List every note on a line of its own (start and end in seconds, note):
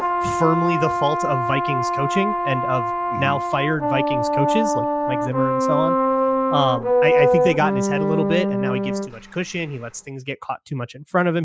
0.00 3.78 F4
3.78 5.30 D4
5.31 6.81 C4
6.81 7.57 B3
7.57 9.09 G3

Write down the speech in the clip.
firmly the fault of Vikings coaching and of mm-hmm. now fired Vikings coaches like Mike Zimmer and so on. Um, I, I, think they got in his head a little bit, and now he gives too much cushion. He lets things get caught too much in front of him.